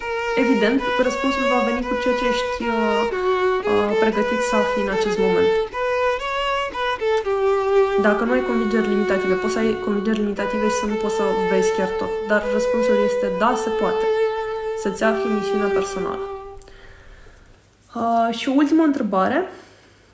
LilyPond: \new Staff \with { instrumentName = "violin" } { \time 4/4 \tempo 4 = 116 ais'4. b'8 cis''4. b'8~ | b'4 ais'4 fis'4 gis'8 a'8 | b'4. a'16 gis'16 a'4 b'4 | cis''4 b'8 a'8 g'2 |
fis'1 | b'4 a'2. | b'2 a'2~ | a'4 g'2. | }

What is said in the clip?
Evident, răspunsul va veni cu ceea ce ești uh, uh, pregătit să afli în acest moment. Dacă nu ai convingeri limitative, poți să ai convingeri limitative și să nu poți să vezi chiar tot. Dar răspunsul este da, se poate. Să-ți afli misiunea personală. Uh, și o ultimă întrebare.